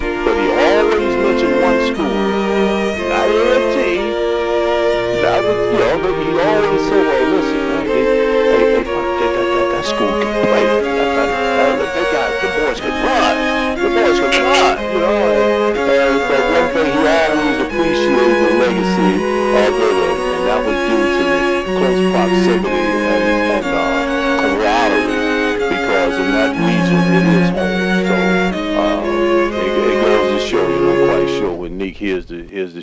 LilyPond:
<<
  \new Staff \with { instrumentName = "violin" } { \time 4/4 \tempo 4 = 61 ais'4 c''4 dis''2 | d''2 ais'2 | c''4 cis''4 dis''4 f''4 | fis''4 gis''4 f''4 dis''4 |
f''4 fis''4 gis''4 ais''4~ | ais''4 gis''4 ais''4 gis''4 | f''8 fis''8 gis''8 fis''8 f''8 fis''8 gis''4 | fis''8 f''8 dis''8 cis''8 dis''4 cis''4 | }
  \new Staff \with { instrumentName = "violin" } { \time 4/4 f'2 ais'4 c''4 | ais'4. gis'8 g'2 | a'4 ais'8 cis''4 c''8 cis''4~ | cis''4 dis''4 cis''4 c''4 |
cis''2 b'4 ais'8 b'8 | cis''2. c''4 | cis''4 gis'2 cis''4~ | cis''2 c''4 gis'4 | }
  \new Staff \with { instrumentName = "viola" } { \time 4/4 d'4 c'4 g'4 f'4~ | f'2 dis'2~ | dis'4 f'4 gis'2 | ais'4 dis'4 f'8 fis'8 gis'4~ |
gis'4 cis'8 dis'8 f'4 fis'4~ | fis'4 f'4 fis'8 f'8 dis'4 | cis'4 dis'4 cis'2 | ais'4 dis'8 f'8 fis'4 f'4 | }
  \new Staff \with { instrumentName = "cello" } { \time 4/4 ais4 a4 g4 a4 | ais4 ais,4 dis4 dis'8 cis'8 | c'4 ais4 gis4 cis'8 c'8 | ais4 c'4 cis'4 gis4 |
cis'8 b8 ais4 gis4 fis8 gis8 | ais8 b8 cis'4 fis4 gis4 | ais4 c'4 cis'4 f4 | fis4 gis2 cis4 | }
>>